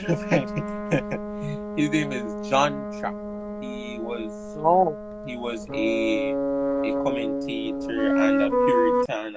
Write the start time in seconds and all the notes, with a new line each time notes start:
0.00 G#3
5.68 C#3
7.94 C#4
8.49 B3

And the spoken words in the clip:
to find it. His name is John Trapp. He was no. he was a a commentator and a Puritan